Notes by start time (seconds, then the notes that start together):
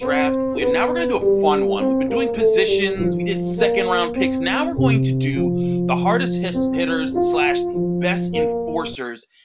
0.01 C4
0.60 B3
1.20 G3
1.79 C4
2.10 A#3
2.37 A3
2.67 G3
2.99 F3
3.57 A#3
4.14 C4
4.77 C3
5.35 F3
6.53 C4
7.15 F4
7.74 F3
8.33 A#3